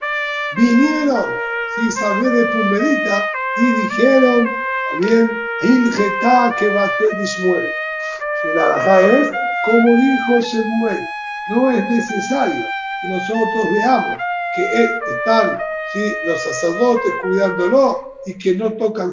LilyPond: \new Staff \with { instrumentName = "trumpet" } { \time 4/4 \tempo 4 = 108 d''4 c''4 ais'4. c''8 | d''4 dis''4 c''4 d''4 | c''4 ais'4.~ ais'16 c''4 d''16~ | d''8. dis''2 d''4 dis''16~ |
dis''8. f''4 g''4 gis''4~ gis''16~ | gis''4.~ gis''16 g''2~ g''16 | a''4 g''8 f''4. d''4 | dis''2~ dis''8 c''8 ais'4 | }